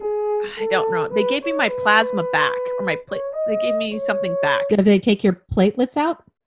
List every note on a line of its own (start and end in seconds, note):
0.00 0.51 G#4
0.57 1.10 A4
1.10 1.38 B4
1.41 1.67 C#5
1.67 3.06 B4
3.08 3.33 C#5
3.33 3.88 D#5
3.90 4.72 C#5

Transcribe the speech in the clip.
I don't know. They gave me my plasma back or my plate. They gave me something back. Do they take your platelets out?